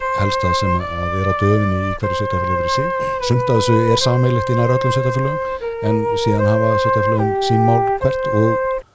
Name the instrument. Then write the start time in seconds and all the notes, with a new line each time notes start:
flute
0.00 C5
0.79 D5
2.02 C5
3.19 B4
4.00 C5
5.60 A#4
6.38 C5
7.18 G4
8.00 C5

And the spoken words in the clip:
helsta sem að er á döfinni í hverju sveitafélagi fyrir sig. Sumt að þessu er sameilegt í næra öllum sveitafélagum en síðan hafa sveitafélagin sín mál hvert og